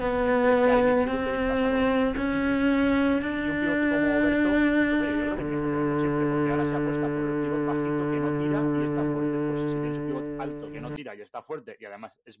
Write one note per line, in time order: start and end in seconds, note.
0.00 1.07 B3
1.07 2.14 C4
2.16 3.21 C#4
3.21 5.36 D4
5.38 10.96 D3